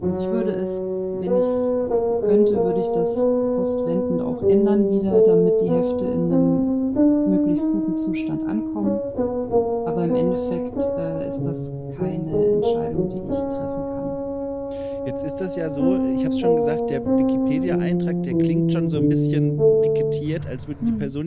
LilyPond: \new Staff \with { instrumentName = "tuba" } { \time 4/4 \tempo 4 = 95 fis2 b4 ais8 gis8 | ais4 b2 g4 | a4 b4 c'4 d'4 | dis'2 cis'8 b8 ais4 |
b4 cis'4 cis4 fis8 gis8 | ais8 fis8 cis'2.~ | cis'4 c'4 ais4 c'4 | f4 e4 d4 a4 | }